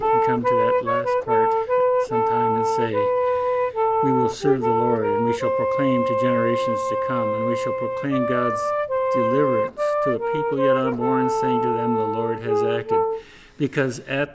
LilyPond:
\new Staff \with { instrumentName = "saxophone" } { \time 4/4 \tempo 4 = 145 a'4 b'4 cis''8 b'8 a'4 | b'4 a'2 b'4~ | b'4 a'4. g'8 a'4 | ais'4 c''2.~ |
c''2.~ c''8 d''8~ | d''4. c''2 d''8~ | d''8 ais'4 c''8. ais'16 a'4.~ | a'2 gis'4 a'4 | }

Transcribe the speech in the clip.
can come to that last part sometime and say, we will serve the Lord, and we shall proclaim to generations to come, and we shall proclaim God's deliverance to a people yet unborn, saying to them, The Lord has acted. Because at